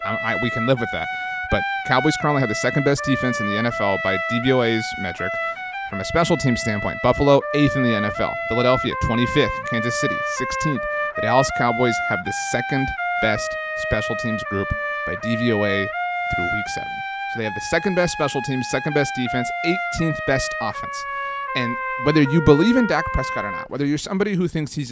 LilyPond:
\new Staff \with { instrumentName = "trumpet" } { \time 4/4 \tempo 4 = 81 e''4 fis''4 g''8 fis''8 e''4 | d''4 e''4 fis''4 e''8 fis''16 g''16 | e''2 d''4 e''4 | c''4 d''4 c''8 d''8 dis''8 f''8~ |
f''8 g''4 f''8 dis''4. d''8~ | d''8 dis''4 f''4 g''4 gis''8~ | gis''4. g''8 f''4 dis''4 | cis''4 c''4 ais'4 c''4 | }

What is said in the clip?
I, we can live with that. But Cowboys currently have the second best defense in the NFL by DVOA's metric. From a special team standpoint, Buffalo, eighth in the NFL. Philadelphia, 25th. Kansas City, 16th. The Dallas Cowboys have the second best special teams group by DVOA through week seven. So they have the second best special teams, second best defense, 18th best offense. And whether you believe in Dak Prescott or not, whether you're somebody who thinks he's